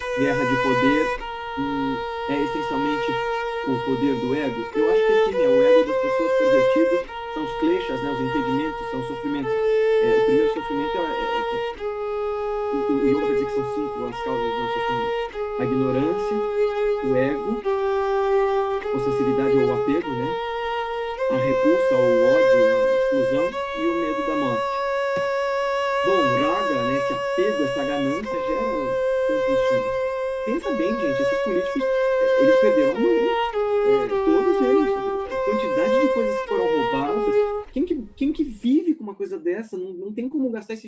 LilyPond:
\new Staff \with { instrumentName = "violin" } { \time 4/4 \tempo 4 = 51 b'4 ais'2. | a'8 b'8 c''4 ais'2 | a'4 ais'4 gis'2 | ais'4 gis'2 g'4 |
gis'4 ais'4 c''2 | cis''1 | c''2 cis''4 c''4 | ais'8 gis'8 g'4 c''4 ais'8 gis'8 | }